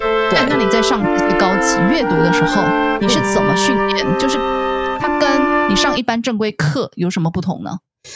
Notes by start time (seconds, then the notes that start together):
0.00 A3 A4 C5 E5
0.49 G4 B4
0.97 D4 F4 A4 F5
1.49 C4 E4
1.98 A#3 D4 A#4 G5
2.50 A3 C5
2.98 G3 G4 D5 A#5
3.98 C4 D#5 A5
4.99 D4 F4 D5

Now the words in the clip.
对那你在上这些高级阅读的时候，你是怎么训练？就是它跟你上一般正规课有什么不同呢？